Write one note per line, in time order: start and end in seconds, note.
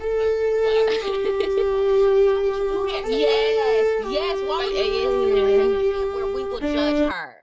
0.00 1.01 A4
1.01 3.03 G4
3.03 4.03 A4
4.03 6.57 G4
6.61 7.11 D4